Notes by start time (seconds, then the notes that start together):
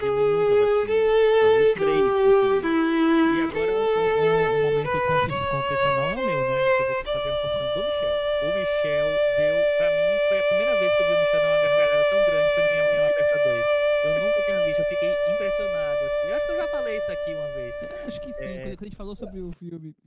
0.00 G#4
0.87 A4
1.78 G4
2.62 E4
3.54 A4
4.84 B4
5.29 C#5
6.16 C5
7.05 D5